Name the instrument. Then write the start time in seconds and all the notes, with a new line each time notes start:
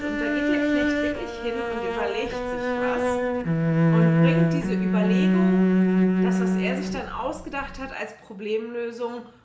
cello
0.00 D4
1.15 A#3
2.31 B3
3.45 E3
4.63 F#3